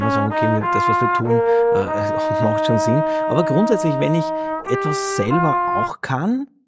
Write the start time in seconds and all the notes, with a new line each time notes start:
0.00 C#4
0.30 D#4
0.61 F4
1.24 A#3
1.86 D#4
4.65 G4
5.29 F4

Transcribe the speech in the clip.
wir sagen, okay, das, was wir tun, äh, macht schon Sinn. Aber grundsätzlich, wenn ich etwas selber auch kann,